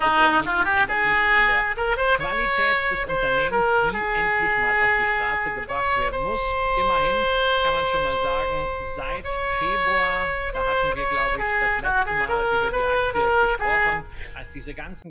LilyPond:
\new Staff \with { instrumentName = "oboe" } { \time 4/4 \tempo 4 = 137 dis'4 f'8 g'8 gis'2 | ais'8 c''8 cis''2 c''4 | ais'4 gis'2.~ | gis'4 cis''4 c''2~ |
c''1~ | c''4 cis''2. | c''4 cis''4 gis'4 fis'8 gis'8 | ais'4 b'4 ais'4 gis'4 | }